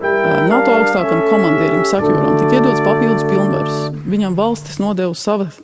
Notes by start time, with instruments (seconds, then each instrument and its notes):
0.00 tuba G3, trombone E4, horn A#4, trumpet G5
0.48 trombone D4, trumpet F5
0.97 tuba A3, trombone C#4, horn A4, trumpet E5
1.51 horn G4
1.97 tuba D3, trombone A3, horn F#4, trumpet D5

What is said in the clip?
NATO augstākam komandierim Sakjūram tika iedots papildus pilnvaras. Viņam valstis nodeva savu